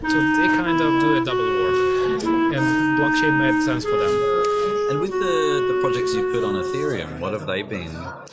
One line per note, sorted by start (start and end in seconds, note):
0.02 0.63 D#4
0.63 1.26 E4
1.26 2.21 F#4
2.21 2.53 E4
2.54 3.80 D#4
3.81 5.08 G#4
5.08 6.95 F#4